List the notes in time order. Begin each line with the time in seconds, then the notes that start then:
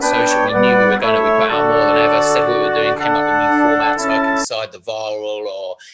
0.00 B3 D4 B4 G5
0.28 C#5
0.48 G3 B3 D5 F#5
0.99 A3 E4 C#5 E5
1.48 D3 F#4 A4 D5
2.46 F#4
2.98 D4 A4 F#5
3.49 D4
3.96 C#4 E4 A5